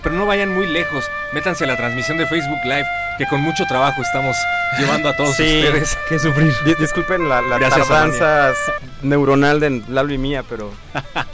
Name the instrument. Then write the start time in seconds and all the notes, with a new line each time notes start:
trumpet
0.02 D5
1.59 E5
2.38 F5
3.21 G5
4.01 F5
4.80 E5
5.61 D5
7.19 C5
8.00 D5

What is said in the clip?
Pero no vayan muy lejos, métanse a la transmisión de Facebook Live que con mucho trabajo estamos llevando a todos Sí. ustedes. Qué sufrir. Di- disculpen la, la Gracias, tardanza neuronal de Lalo y mía, pero